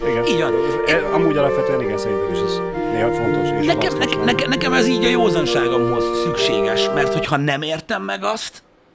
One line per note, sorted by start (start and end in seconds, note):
0.00 0.47 A#3
0.00 0.90 F4
0.00 1.36 A#4
0.00 2.72 D5
0.47 0.91 A3
0.90 1.37 G3
0.90 1.35 G4
1.37 1.80 F#3
1.37 1.84 A4
1.37 1.82 C5
1.80 2.26 G3
1.80 2.73 G4
1.80 4.55 A#4
2.26 2.71 F3
2.71 3.17 D#3
2.71 3.64 F4
2.71 3.63 F5
3.23 3.66 D3
3.64 4.54 D#3
3.64 4.54 G4
3.64 5.46 C5
4.54 5.43 F3
4.54 6.34 F4
4.54 5.46 A4
5.43 6.34 A#3
5.43 7.25 A#4
5.43 6.37 D5
6.34 7.25 G3
6.34 7.25 G4
6.34 7.25 E5